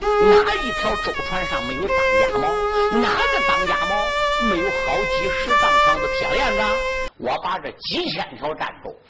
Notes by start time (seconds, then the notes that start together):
0.02 G#4
0.46 D#5
1.14 C#5
1.88 C5
2.29 G#4
3.18 C#5
3.65 D5
4.56 C5
5.48 D5
5.95 C5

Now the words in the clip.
哪一条舟船上没有当家锚？哪个当家锚没有好几十丈长的铁链子？我把这几千条战舟。